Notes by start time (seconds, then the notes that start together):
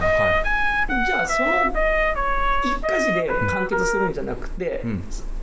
0.00 D#5
0.44 G#5
0.88 F#5
1.28 E5
1.74 D#5
2.15 C#5
2.82 D#5
3.28 B4
3.71 A#4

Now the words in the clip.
はじゃあその一家事で完結するんじゃなくて、いうん。